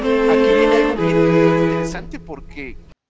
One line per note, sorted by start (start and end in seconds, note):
0.00 0.96 A3
0.00 0.47 C4
0.00 0.95 A4
0.00 0.96 C5
0.48 0.95 D4
0.95 1.92 E3
0.95 1.91 E4
0.95 1.89 G#4
0.95 1.92 B4